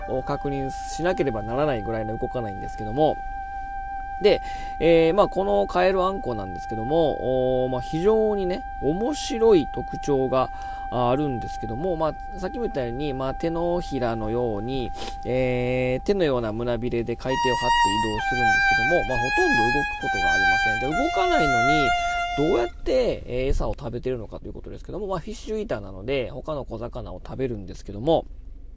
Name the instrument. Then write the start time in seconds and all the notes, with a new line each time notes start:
violin
0.00 G5
17.28 A#5
18.19 G5
19.09 G#5
20.00 G5
20.90 F5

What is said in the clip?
確認しなければならないぐらいの動かないんですけども、で、えー、まあ、このカエルあんこなんですけども、まあ、非常にね、面白い特徴があるんですけども、まあ、さっきも言ったように、まあ、手のひらのように、えー、手のような胸びれで海底を張って移動するんですけども、まあ、ほとんど動くことがありません。じゃ動かないのに、どうやって、餌を食べてるのかということですけども、まあ、フィッシュイーターなので、他の小魚を食べるんですけども、